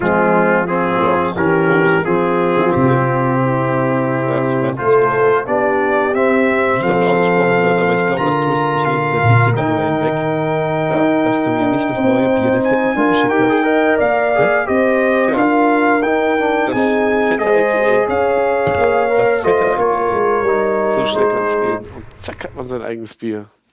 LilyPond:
<<
  \new Staff \with { instrumentName = "trumpet" } { \time 4/4 \tempo 4 = 88 f'4 gis'4 ais'4 gis'4 | g'2. c''4 | d''4 e''4 f''2 | ais''4 f''4 g''2~ |
g''2~ g''8 gis''4 g''8~ | g''8 f''4 dis''4 f''4 g''8~ | g''8 gis''4 dis''4 f''4.~ | f''8 dis''8 cis''2 c''4 | }
  \new Staff \with { instrumentName = "horn" } { \time 4/4 c'4 f'4 g'4 f'4~ | f'4 e'2 a'4 | g'2 a'2 | ais'1~ |
ais'4. c''4. ais'4 | dis''8 d''4 c''4 ais'4.~ | ais'8 gis'4 c''4 cis''4.~ | cis''8 c''8 ais'2 gis'4 | }
  \new Staff \with { instrumentName = "trombone" } { \time 4/4 gis4 c'4 cis'4 c'4~ | c'2. f'4 | d'4 c'2. | f'2 dis'2~ |
dis'2. f'8 g'16 gis'16 | ais'4 gis'8 g'4 f'4 dis'8 | d'8 dis'4 gis'2~ gis'8 | ais'8 f'4. dis'2 | }
  \new Staff \with { instrumentName = "tuba" } { \time 4/4 f2 e4 f4 | c2. a4 | b4 c'4 f2 | d4. ais,8 dis2 |
dis'4 d'8 c'4. d'8 dis'8~ | dis'8 ais4 c'4 d'4 dis'8~ | dis'8 c'4 gis4 cis'4 ais8~ | ais8 a8 ais8 gis8 g4 gis4 | }
>>